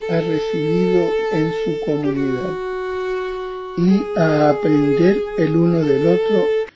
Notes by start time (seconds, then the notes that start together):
0.00 A4
2.04 G4
2.15 F#4
3.88 G#4
5.81 A4